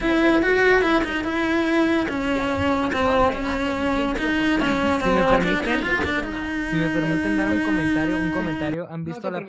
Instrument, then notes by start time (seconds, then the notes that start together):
cello
0.00 E4
0.42 F#4
0.81 E4
1.04 D#4
1.23 E4
2.08 C#4
2.92 C4
3.32 C#4
4.18 D#4
4.59 C#4
5.00 C4
5.43 D4
5.66 D#4
5.82 F4
6.04 D4
6.23 D#4